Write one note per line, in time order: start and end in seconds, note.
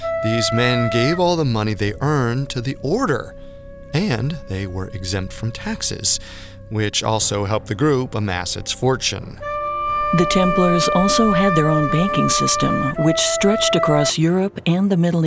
0.00 1.18 E5
1.18 9.41 C#5
9.41 12.94 D5
12.95 14.10 E5